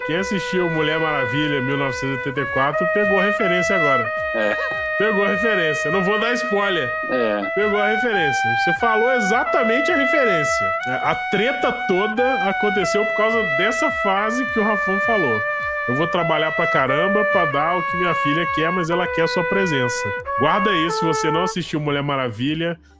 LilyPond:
\new Staff \with { instrumentName = "trumpet" } { \time 4/4 \tempo 4 = 89 b'2.~ b'8 cis''8 | dis''4 e''4 dis''2~ | dis''2. e''8 fis''8 | g''4 fis''4 e''2 |
fis''2 g''8 fis''8 e''4~ | e''4 d''2. | e''4 d''4 cis''2 | b'2 cis''4 a'4 | }